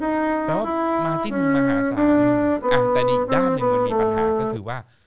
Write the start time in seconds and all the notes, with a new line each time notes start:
0.00 D#4
0.63 E4
1.29 C#4
1.95 D4
2.61 B3
3.27 C4
3.59 B3
3.89 A3